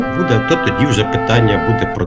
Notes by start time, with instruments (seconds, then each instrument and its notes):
0.00 bassoon C4, clarinet C4, oboe G4, flute E5
0.48 bassoon B3
0.98 bassoon A3, oboe A4, flute F5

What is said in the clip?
буде, то тоді вже питання буде про